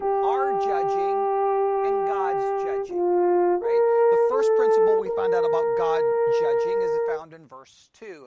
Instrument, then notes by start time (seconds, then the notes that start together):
horn
0.00 G4
2.89 F4
3.61 A#4
4.31 A4
5.05 A#4